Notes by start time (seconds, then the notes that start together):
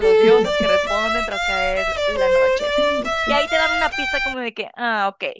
0.01 A4
0.44 D5
0.86 E5
1.30 F5
1.76 E5
1.96 D5
2.16 C5
2.59 D5
3.04 E5
3.47 F5
3.91 G5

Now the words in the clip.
los dioses que responden tras caer la noche. Y ahí te dan una pista como de que, ah, ok,